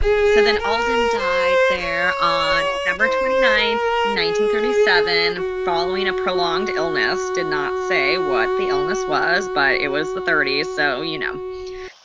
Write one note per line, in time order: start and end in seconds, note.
0.02 0.59 G#4
0.59 1.18 A#4
1.18 1.77 C5
1.80 2.98 C#5
2.99 3.57 C5
3.57 4.17 A#4
4.17 5.35 G#4
5.36 11.88 F#4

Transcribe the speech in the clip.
So then Alden died there on oh. December 29th, 1937, following a prolonged illness. Did not say what the illness was, but it was the 30s, so you know.